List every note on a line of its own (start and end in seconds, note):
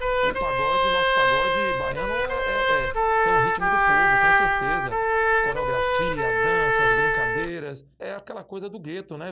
0.00 0.33 B4
0.34 1.95 C5
1.95 2.28 B4
2.29 2.94 C5
2.94 3.59 A4
3.60 4.90 G4
4.90 5.55 A4
5.55 6.16 B4
6.16 7.46 A4